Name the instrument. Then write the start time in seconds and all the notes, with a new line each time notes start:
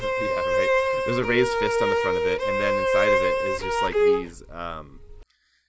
violin
0.00 C5
1.23 A#4
2.38 C5
3.61 A#4
3.93 G#4